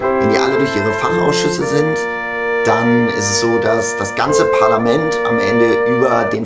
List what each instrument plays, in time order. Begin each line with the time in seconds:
0.00 tuba C4, trombone E4, horn G4, trumpet C5
0.51 tuba A3, horn A4
1.06 tuba F3, trombone F4
1.59 tuba A#3, horn A#4, trumpet D5
4.26 tuba A3, horn C5, trumpet C5
4.76 tuba A#3, horn A#4, trumpet D5